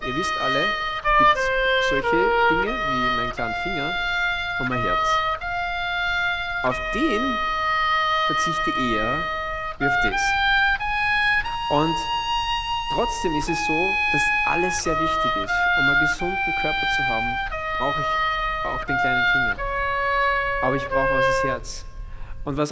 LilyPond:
\new Staff \with { instrumentName = "oboe" } { \time 4/4 \tempo 4 = 89 dis''4. d''8 c''4 ais'4 | dis''4 f''2 dis''4 | f''2 dis''2~ | dis''2~ dis''8 f''8 g''4 |
gis''4 ais''2. | gis''2 dis''4 f''4 | g''2 dis''2 | f''4 cis''2 c''4 | }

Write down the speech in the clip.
ihr wisst alle, gibt es solche Dinge wie mein kleinen Finger und mein Herz. Auf den verzichte eher auf das. Und trotzdem ist es so, dass alles sehr wichtig ist. Um einen gesunden Körper zu haben, brauche ich auch den kleinen Finger. Aber ich brauche auch das Herz. Und was